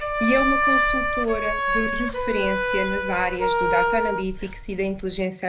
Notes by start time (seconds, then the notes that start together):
0.00 D5
1.27 C#5
2.13 B4
3.39 A#4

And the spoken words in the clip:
e é uma consultora de referência nas áreas do Data Analytics e da inteligência